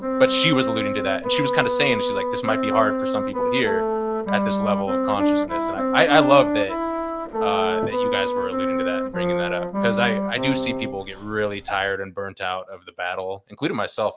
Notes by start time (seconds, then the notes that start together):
0.00 C4
1.22 B3
2.42 C4
3.32 B3
3.63 A3
4.25 G3
4.85 C4
5.17 D4
5.48 E4
5.76 C4
6.06 D4
6.68 E4
7.32 A3
7.89 B3
8.49 C4
9.13 F3
9.72 G3
10.34 C3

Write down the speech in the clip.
but she was alluding to that, and she was kind of saying, she's like, this might be hard for some people to hear at this level of consciousness. And I, I, I love that uh, that you guys were alluding to that and bringing that up because I, I do see people get really tired and burnt out of the battle, including myself.